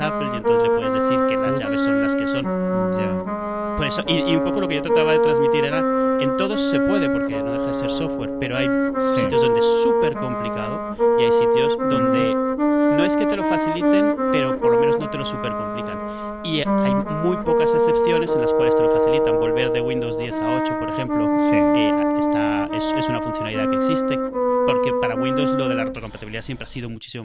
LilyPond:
\new Staff \with { instrumentName = "bassoon" } { \time 4/4 \tempo 4 = 74 gis8 ais8 c'4 cis'4 fis4 | gis4 cis4 ais4 c'4 | cis'4 cis4. cis'8 c'8 ais8~ | ais8 gis4 ais4 c'4 d'8~ |
d'8 dis'8 d'8 c'8 ais8 gis4.~ | gis8 g8 gis8 ais4 dis4.~ | dis4 dis'4 d'2 | dis'4 c'4 b4 c'4 | }